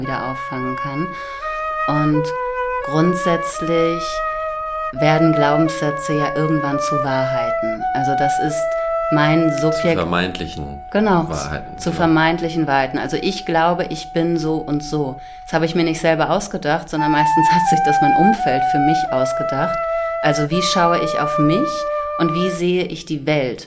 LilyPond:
\new Staff \with { instrumentName = "flute" } { \time 4/4 \tempo 4 = 85 cis''2 dis''4 b'4 | cis''4 dis''2 e''4 | cis''4. d''8 e''4 fis''4 | e''2 fis''2~ |
fis''1~ | fis''1 | a''4 g''4 fis''4 e''4~ | e''4 d''2. | }